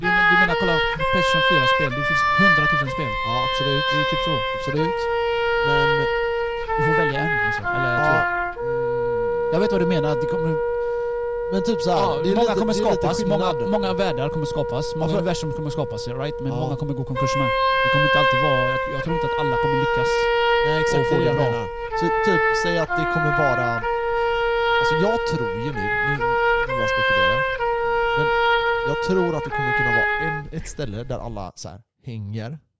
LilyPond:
\new Staff \with { instrumentName = "oboe" } { \time 4/4 \tempo 4 = 63 gis'8 ais'8 c''4 d''4 c''4~ | c''4 ais'2 a'8 gis'8 | f'4 ais'2.~ | ais'1~ |
ais'2 c''2 | ais'2. a'4 | f'4 ais'2 gis'8 ais'8 | c''4 ais'2 gis'4 | }